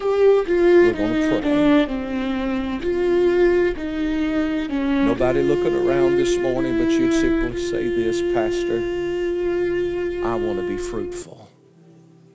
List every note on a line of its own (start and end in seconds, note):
0.00 0.46 G4
0.46 0.93 F4
0.93 1.40 D#4
1.43 1.87 D4
1.87 2.80 C4
2.81 3.75 F4
3.76 4.69 D#4
4.69 5.16 C#4
5.17 6.56 F4
6.56 7.50 E4
7.52 11.22 F4